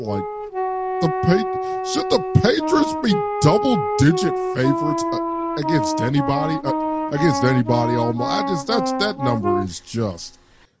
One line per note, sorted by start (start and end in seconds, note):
0.00 0.49 G#4
0.49 2.52 F#4
2.55 3.06 D#4
3.06 4.05 G#4
4.05 4.56 F#4
4.58 5.59 E4
5.59 6.10 D#4
6.10 6.61 C#4
6.61 7.11 D#4
7.11 7.62 C#4
7.62 8.13 D#4
8.13 8.63 C#4
8.64 9.14 C4
9.14 9.39 C#4
9.40 9.65 F4